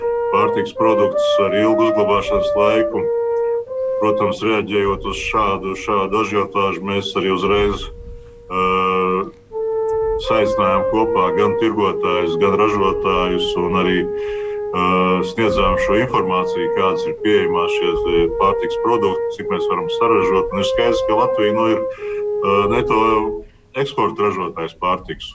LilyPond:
\new Staff \with { instrumentName = "horn" } { \time 4/4 \tempo 4 = 82 ais'4 c''8 d''8 dis''4 d''4 | ais'4 c''4 ais'2~ | ais'1~ | ais'4 a'4 c''4 ais'4 |
gis'1~ | gis'8 ais'8 c''4 ais'4. gis'8~ | gis'4 ais'4. gis'8 ais'4 | c''2 gis'2 | }